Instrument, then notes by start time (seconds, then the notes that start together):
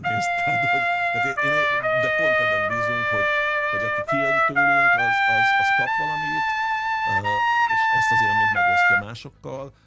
trumpet
0.03 F5
1.36 D5
1.82 D#5
2.69 D5
4.07 E5
4.55 F5
4.98 G5
5.86 A5
7.23 A#5
7.68 A5
8.55 F5